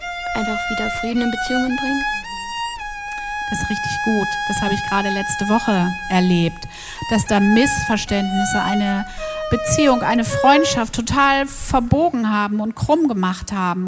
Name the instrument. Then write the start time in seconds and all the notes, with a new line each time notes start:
violin
0.00 F5
1.15 F#5
1.69 G#5
2.23 A#5
2.78 G#5
6.96 A#5
7.26 G#5
8.06 F#5
9.17 D#5
10.28 C#5